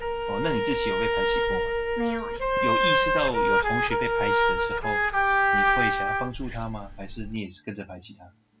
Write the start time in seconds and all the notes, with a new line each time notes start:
0.00 A#4
2.39 C5
3.33 A#4
3.63 G#4
3.90 A#4
4.82 G#4
5.12 G4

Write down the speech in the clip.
哦，那你自己有被排挤过吗？没有哎、欸。有意识到有同学被排挤的时候，你会想要帮助他吗？还是你也是跟着排挤他？